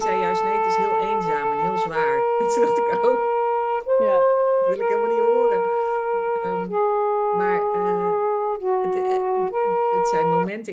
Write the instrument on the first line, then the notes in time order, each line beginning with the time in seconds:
saxophone
0.00 A4
1.92 A#4
3.85 C5
4.77 A#4
6.67 G#4
8.58 F#4
9.50 A#4